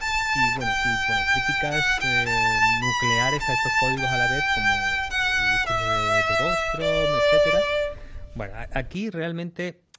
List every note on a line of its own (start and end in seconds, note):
0.00 0.57 A5
0.60 1.71 G5
1.71 1.99 F#5
2.00 2.26 G5
2.26 2.81 A5
2.81 3.38 B5
3.40 3.96 A5
3.96 5.10 G5
5.10 5.66 F#5
5.66 6.79 E5
6.81 7.94 D5